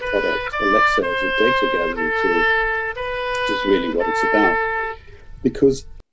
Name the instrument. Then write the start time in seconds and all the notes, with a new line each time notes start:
oboe
0.00 B4
0.52 D5
1.02 C5
1.96 A4
2.96 B4
3.99 A4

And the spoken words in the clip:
product. Alexa as a data gathering tool is really what it's about. Because